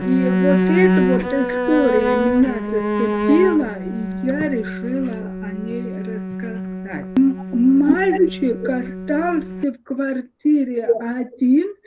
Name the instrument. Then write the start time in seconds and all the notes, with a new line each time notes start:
cello
0.00 F#3
1.22 B3
2.45 G#3
3.63 F#3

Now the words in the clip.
и вот эта вот история меня зацепила, и я решила о ней рассказать. Мальчик остался в квартире один,